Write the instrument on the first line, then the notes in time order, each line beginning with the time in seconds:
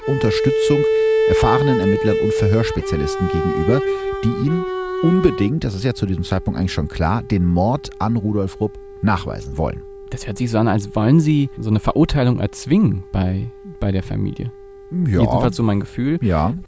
violin
0.00 A4
2.80 G4
4.45 F#4
5.53 G4